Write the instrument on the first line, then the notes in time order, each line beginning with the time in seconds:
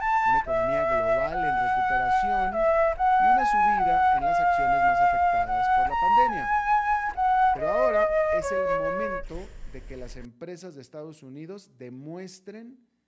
flute
0.00 A5
0.45 E5
1.30 F#5
2.52 E5
2.97 F#5
3.38 G#5
3.78 F#5
4.20 F5
5.46 F#5
5.90 A#5
6.28 G#5
7.15 F#5
7.58 D#5
8.41 C#5